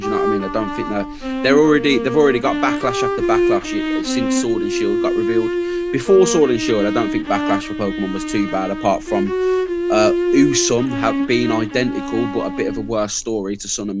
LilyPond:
\new Staff \with { instrumentName = "viola" } { \time 4/4 \tempo 4 = 149 g'4 d'2 c'4 | ais2 d'4 g'4 | f'4 dis'4 c'4 f'4~ | f'2. ais4 |
dis'2 d'4 dis'4~ | dis'2~ dis'8 f'8 fis'4 | f'2~ f'8. dis'16 cis'4 | dis'4 cis'2. | }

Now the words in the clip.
Do you know what I mean? I don't think they're they're already they've already got backlash after backlash since Sword and Shield got revealed. Before Sword and Shield, I don't think backlash for Pokemon was too bad, apart from uh Usum have being identical but a bit of a worse story to Sun and